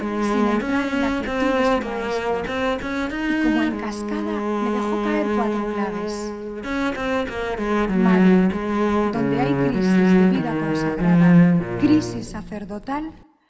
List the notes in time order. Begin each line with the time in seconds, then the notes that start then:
0.00 G#3
0.60 C#4
1.26 C4
1.81 A#3
2.47 C4
2.81 C#4
3.10 D#4
3.72 G#3
6.63 C#4
6.95 C4
7.28 A#3
7.58 G#3
7.88 F#3
8.52 G#3
9.13 C#3
9.73 F#3
10.36 D#3
10.98 F3
11.59 A#2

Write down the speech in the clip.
sin entrar en la quietud de su maestro y como en cascada me dejó caer cuatro claves. Madre, donde hay crisis de vida consagrada, crisis sacerdotal,